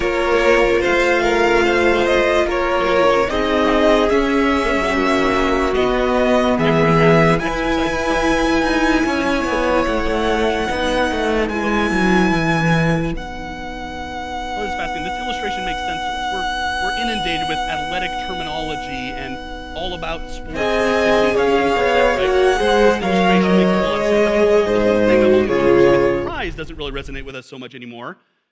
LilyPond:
<<
  \new Staff \with { instrumentName = "violin" } { \time 4/4 \tempo 4 = 73 cis''4 f''4. dis''8 cis''4 | dis''4 e''2 dis''4 | e''4 gis''2. | fis''2 gis''2 |
fis''1~ | fis''1~ | fis''4 gis''4 f''4 fis''4 | f''8 dis''2~ dis''8 cis''4 | }
  \new Staff \with { instrumentName = "violin" } { \time 4/4 ais'4 c''8 ais'8 c''4 ais'4 | gis'2 fis'2 | gis'4 b'2 cis''4~ | cis''4 b'2.~ |
b'1~ | b'1~ | b'4 dis''4 cis''4. c''8 | cis''2 c''4 gis'4 | }
  \new Staff \with { instrumentName = "viola" } { \time 4/4 f'1 | dis'4 cis'2 b4~ | b4 e'2.~ | e'4 dis'4 e'2 |
dis'1~ | dis'1~ | dis'4 gis'2 fis'8 gis'8 | ais'4 gis'4. fis'8 f'4 | }
  \new Staff \with { instrumentName = "cello" } { \time 4/4 ais4 a2 ais4 | c'4 cis'4 ais4 b4 | e4 e'4. dis'8 cis'8 b8 | a4 b8 a8 gis8 fis8 e4 |
b1~ | b1~ | b4 c'4 cis'8 b8 ais8 gis8 | fis4 gis4 gis,4 cis4 | }
>>